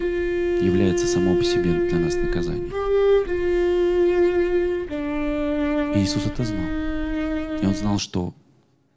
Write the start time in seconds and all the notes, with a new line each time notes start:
0.00 F4
2.70 G4
3.26 F4
4.88 D4
6.38 D#4